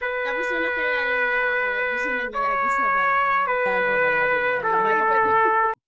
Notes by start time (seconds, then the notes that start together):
0.01 B4
2.33 C#5
3.46 B4
4.63 A4